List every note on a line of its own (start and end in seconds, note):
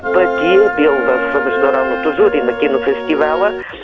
0.00 0.74 A3
0.00 0.72 C4
0.00 2.90 F4
0.00 0.74 F5
0.74 1.46 A#3
0.74 1.47 C#4
0.74 1.46 A#4
1.46 2.17 A3
1.46 2.20 C4
1.46 2.16 C5
2.16 3.62 A#3
2.16 2.92 A#3
2.16 3.61 C#5
2.90 3.62 F#4
2.90 3.62 A#4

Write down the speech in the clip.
пъти е бил в международното жури на кинофестивала